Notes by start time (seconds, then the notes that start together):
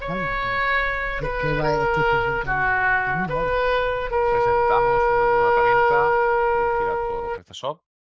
0.00 C#5
1.22 B4
1.62 A#4
2.45 F#4
3.29 B4
4.10 A#4